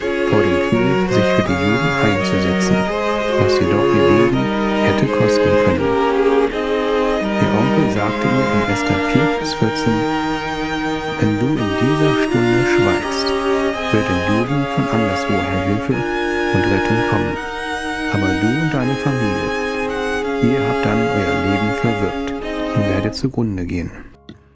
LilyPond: <<
  \new Staff \with { instrumentName = "violin" } { \time 4/4 \tempo 4 = 83 cis''4. dis''8 f''4 dis''4~ | dis''4 cis''4 dis''4 c''4 | ais'8 gis'8 dis''2 f''4~ | f''4 g''2. |
ais''2. gis''4 | f''2 gis''2 | fis''2 gis''4. fis''8 | f''2. dis''4 | }
  \new Staff \with { instrumentName = "violin" } { \time 4/4 gis'4 ais'8 c''8 cis''4.~ cis''16 ais'16 | c''4 gis'4 ais'4 gis'4 | g'4 gis'4 ais'4 c''4 | ais'1 |
dis''4 f''4 dis''2 | cis''2 ais'2~ | ais'2 gis'2~ | gis'1 | }
  \new Staff \with { instrumentName = "viola" } { \time 4/4 f'4 fis'4 gis'4 ais'4 | gis'8 fis'8 f'4 dis'2 | cis'4 dis'2. | d'4 dis'2. |
g'4 f'4 g'4 gis'4~ | gis'2 f'2 | dis'1 | cis'2. dis'4 | }
  \new Staff \with { instrumentName = "cello" } { \time 4/4 cis'4 fis4 cis4 fis4 | gis4 cis4 g4 gis4 | ais4 c'4 g4 gis4 | ais4 dis2. |
dis'4 d'4 cis'4 c'4 | cis'2 d'2 | dis'2 c'2 | cis'2. c'4 | }
>>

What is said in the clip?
vor dem König sich für die Juden einzusetzen, was jedoch ihr Leben hätte kosten können. Ihr Onkel sagte ihr in Esther 4, Vers 14, Wenn du in dieser Stunde schweigst, wird den Juden von anderswoher Hilfe und Rettung kommen. Aber du und deine Familie, ihr habt dann euer Leben verwirkt und werdet zugrunde gehen.